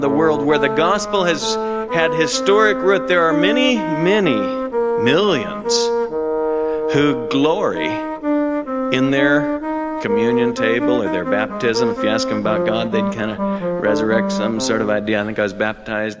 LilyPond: \new Staff \with { instrumentName = "bassoon" } { \time 4/4 \tempo 4 = 128 a,4 a4 gis4 a4 | b4 c'2 d'4 | dis'4 c'4 ais4 gis4 | ais4 dis2.~ |
dis8 dis'4 d'4 c'4 d'8~ | d'8 dis'4 ais4 c'8 d'8 dis'8 | c'8 gis8 ais8 c'4 f4 g8 | gis8 g8 f8 d8 g4 c4 | }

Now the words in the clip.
the world where the gospel has had historic root, there are many, many millions who glory in their communion table or their baptism. If you ask them about God, they'd kind of resurrect some sort of idea. I think I was baptized